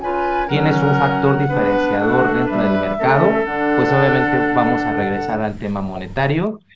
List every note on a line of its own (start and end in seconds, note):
0.00 0.51 C#3
0.00 0.49 F4
0.00 0.47 B4
0.00 0.48 G#5
0.47 1.47 F#3
0.47 1.47 C#4
0.47 1.46 A#4
0.47 2.47 F#5
1.47 1.97 B3
1.47 2.96 D4
1.47 1.98 B4
1.99 2.49 A3
1.99 2.46 F#4
2.46 2.98 G3
2.46 2.95 B4
2.46 3.45 E5
2.98 3.45 A3
2.98 3.46 C#4
2.98 5.47 A4
3.45 5.43 D3
3.45 5.44 D4
3.45 5.43 F#5